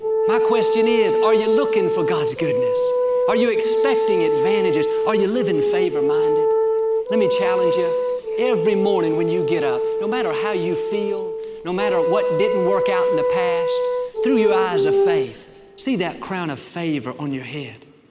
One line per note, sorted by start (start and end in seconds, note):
0.00 2.35 A4
2.36 3.52 B4
3.52 5.29 A4
5.30 5.89 G#4
5.89 7.06 A4
7.06 8.23 B4
8.23 11.76 A4
11.76 14.11 B4
14.14 14.70 A4
14.70 15.29 G4